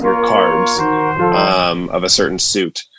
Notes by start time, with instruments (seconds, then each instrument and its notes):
0.00 tuba A#3, trombone F4, saxophone A#4, trumpet C#5
0.76 tuba D#3, trombone F#4, trumpet C5
1.15 tuba F3, trombone F4, saxophone A4
1.32 trombone D#4